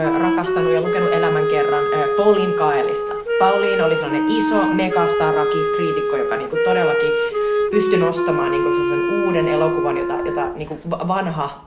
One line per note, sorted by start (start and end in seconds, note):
0.00 0.41 E4
0.42 0.81 F#4
0.81 3.24 G#4
3.25 4.06 A#4
4.06 4.86 D#4
4.86 6.49 G#4
6.51 7.31 A#4
7.31 7.70 G#4
7.70 8.10 F#4
8.13 10.56 F4